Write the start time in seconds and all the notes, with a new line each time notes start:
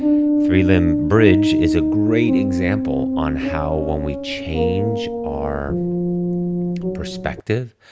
0.00 D4
1.15 D#4
2.27 C4
3.42 C#4
4.54 A#3
5.68 F3
6.81 F#3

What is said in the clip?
three limb bridge is a great example on how when we change our perspective,